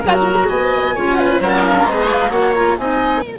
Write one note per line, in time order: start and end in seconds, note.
0.00 0.48 F#3
0.00 0.95 F#4
0.00 0.46 A#4
0.00 0.48 A#5
0.48 0.94 B3
0.48 0.94 D#5
0.48 1.40 G#5
0.94 1.39 C#4
0.94 1.41 F4
0.94 1.17 C#5
1.19 1.41 B4
1.39 1.85 F#3
1.39 1.87 C#4
1.39 1.88 A#4
1.39 1.63 F#5
1.66 1.86 F5
1.86 2.30 G#3
1.86 2.30 G#4
1.86 2.31 B4
1.86 2.09 D#5
2.10 2.29 F5
2.29 2.76 A#3
2.29 2.53 F#4
2.29 2.77 C#5
2.29 2.52 F#5
2.54 2.78 F4
2.54 2.77 A#5
2.77 3.22 C4
2.77 3.22 D#4
2.77 3.22 D#5
2.77 3.22 G#5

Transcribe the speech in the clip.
guys will look at me. Mm, she's saying